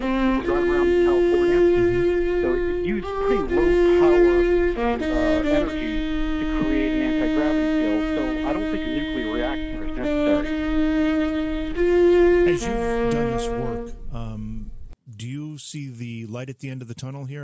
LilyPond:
\new Staff \with { instrumentName = "viola" } { \time 4/4 \tempo 4 = 138 c'4 f'2.~ | f'2. g'4 | f'2. ais8 dis'8~ | dis'8 d'8 dis'2.~ |
dis'1~ | dis'2. d'4 | dis'2. f'4~ | f'4 ais2. | }